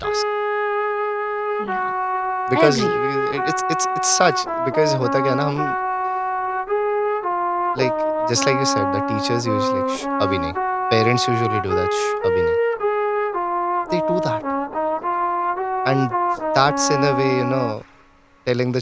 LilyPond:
\new Staff \with { instrumentName = "trombone" } { \time 4/4 \tempo 4 = 108 gis'2. fis'4~ | fis'4 gis'4 fis'2 | e'8 dis'8 cis'4 fis'2 | gis'4 f'4 dis'4 cis'4~ |
cis'4 c'4 cis'4 fis'4~ | fis'4 gis'4 ais'4 gis'4 | f'4 dis'4 cis'8 dis'8 f'4 | fis'4 f'8 dis'8 cis'2 | }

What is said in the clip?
task yeah because, agree. because it- it's it's it's such because hota kya na hum like just like you said the teachers usually like shh abhi nahi parents usually do that shh abhi nahi they do that. And that's in a way you know telling the